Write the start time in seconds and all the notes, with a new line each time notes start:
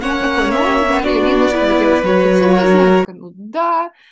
0.00 A#3 C#4 C#5 F#5
0.50 E5
1.02 B3 D4 F#4 D5
1.52 E4 B4
2.03 F#3 F#4 C#5
2.54 A#4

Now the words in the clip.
У меня такой, ну, Дарья, видно, что вы девушка амбициозная. Я такая, ну да,